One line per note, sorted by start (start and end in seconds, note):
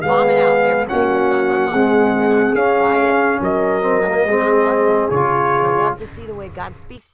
0.00 0.88 G#3
0.00 0.86 B3
0.00 0.85 G#4
0.00 0.85 F5
0.87 1.73 A#3
0.87 1.71 C#4
0.87 1.71 F#4
0.87 2.55 F#5
1.71 2.55 G#3
1.71 2.54 C4
1.71 3.40 G#4
2.54 3.39 C#4
2.54 3.81 C#4
2.54 3.39 F5
3.40 4.25 F#3
3.40 4.26 A#4
3.40 5.10 D#5
3.81 4.02 C4
4.06 4.27 A#3
4.25 5.09 G#3
4.25 5.13 C4
4.25 5.96 G#4
5.10 5.95 C#3
5.10 5.98 F4
5.10 5.94 C#5